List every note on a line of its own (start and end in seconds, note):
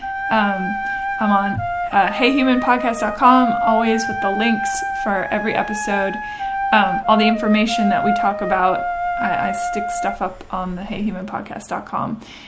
0.00 1.57 G5
1.57 1.89 F5
1.90 3.18 D#5
3.19 3.82 F5
3.82 5.10 G5
5.11 6.38 G#5
6.38 7.02 G5
7.02 7.33 F5
7.33 7.65 D#5
7.67 8.28 F5
8.28 8.60 D#5
8.61 10.20 F5